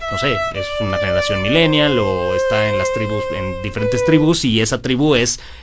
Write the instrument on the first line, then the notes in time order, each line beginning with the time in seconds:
violin
0.00 E5
0.54 D5
1.60 C5
3.76 B4